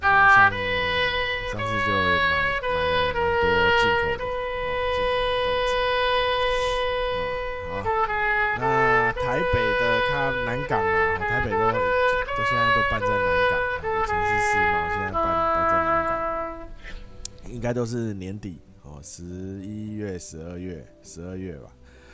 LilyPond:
\new Staff \with { instrumentName = "oboe" } { \time 4/4 \tempo 4 = 115 g'4 b'2 cis''4~ | cis''4 b'4 ais'2 | b'1~ | b'2. a'8 gis'8~ |
gis'8 a'4 b'2~ b'8~ | b'8 a'4 gis'8 a'8 b'4 cis''8~ | cis''4 b'4. a'8 gis'4~ | gis'4 e'2. | }